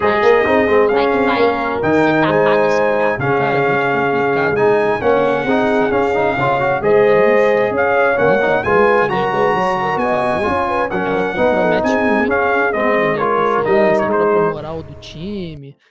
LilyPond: <<
  \new Staff \with { instrumentName = "trumpet" } { \time 4/4 \tempo 4 = 132 dis''2 f''2 | g''4 gis''2 f''4~ | f''2 gis''4 fis''4~ | fis''4 f''2 dis''4~ |
dis''4 f''4 fis''4 gis''4 | ais''2 gis''2 | fis''2 gis''4 f''4 | dis''4 cis''4 dis''8. cis''16 c''4 | }
  \new Staff \with { instrumentName = "horn" } { \time 4/4 c''8 ais'8 gis'2 ais'4~ | ais'4 c''2 gis'4~ | gis'2. cis''4 | gis'2 cis''4 c''4~ |
c''4 cis''2 b'4 | ais'8 b'8 cis''8 ais'8 dis''4 cis''8 b'8 | ais'4 b'8 a'8 gis'2~ | gis'4 ais'2 gis'4 | }
  \new Staff \with { instrumentName = "trombone" } { \time 4/4 gis'4 dis'8 c'8 cis'2 | dis'2. cis'4~ | cis'2 dis'4 cis'4 | dis'4 cis'8 dis'8 f'8 fis'8 gis'4~ |
gis'2 cis'8 dis'8 f'4 | fis'2. f'4 | cis'4 dis'2 cis'4 | c'4 f'4 dis'2 | }
  \new Staff \with { instrumentName = "tuba" } { \time 4/4 gis8 ais8 c'8 gis8 cis'8 c'8 ais4 | dis4 gis2 cis4~ | cis2 gis4 ais4 | c'4 cis'4 cis4 gis4~ |
gis4 cis'4 ais4 gis4 | fis8 gis8 fis4 b4 cis'4 | fis4 b4 c'4 cis'4 | gis2 g4 gis4 | }
>>